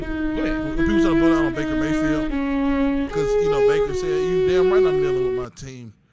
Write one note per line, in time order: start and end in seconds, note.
0.00 0.77 D#4
0.77 1.53 E4
1.53 2.30 D#4
2.30 3.08 C#4
3.10 3.88 G#4
3.88 5.44 F#4